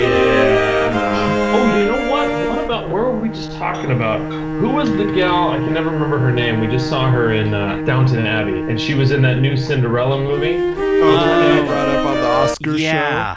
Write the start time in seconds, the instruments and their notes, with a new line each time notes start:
0.00 cello C4, viola D#4, violin G4 D#5
0.50 cello A#3
0.91 cello G#3, violin C5 F5
1.80 cello A#3, viola D4, violin A#4
2.70 cello D#3, viola D#4, violin G5
10.31 viola F4
10.75 cello D#4, viola G4
11.19 cello D4, viola F4
11.65 cello C4, viola D#4, violin D#5
12.12 cello A#3, violin D5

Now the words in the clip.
Yeah. Oh, you know what? What about where were we just talking about? Who was the gal? I can never remember her name. We just saw her in uh, Downton Abbey, and she was in that new Cinderella movie. Oh, the one I Oh. brought up on the Oscar Yeah.